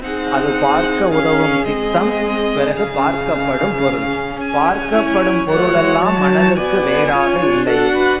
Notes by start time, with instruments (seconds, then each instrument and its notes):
0.00 cello C4, viola D#4, violin G#4 F#5
1.11 viola C#4, cello C#4, violin F5
1.64 cello G#3, viola C4, violin D#5
2.73 cello C#3, viola C#4, violin F5
4.37 cello C#4, violin G#5
4.92 viola E4, violin C#5
5.47 cello A3, viola F#4, violin F#5
5.73 cello G#3
6.03 cello F#3, violin A5
6.55 cello B3, violin D5 G#5
7.12 cello C#4, viola F4, violin C#5
7.39 cello D4
7.65 viola F#4, violin A4 F#5
7.93 violin B4